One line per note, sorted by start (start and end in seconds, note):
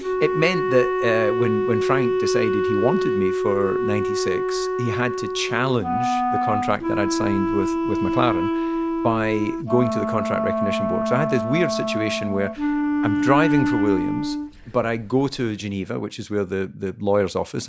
0.00 5.79 F#4
5.79 6.76 B3
6.80 9.65 E4
9.65 12.55 A3
12.56 14.49 D4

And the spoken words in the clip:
it meant that uh, when, when Frank decided he wanted me for 96, he had to challenge the contract that I'd signed with, with McLaren by going to the contract recognition board. So I had this weird situation where I'm driving for Williams but I go to Geneva, which is where the, the lawyer's office.